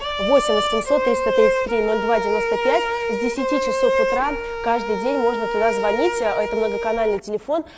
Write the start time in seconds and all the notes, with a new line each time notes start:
0.00 D5
0.85 C5
1.67 A#4
3.36 C5
4.23 A#4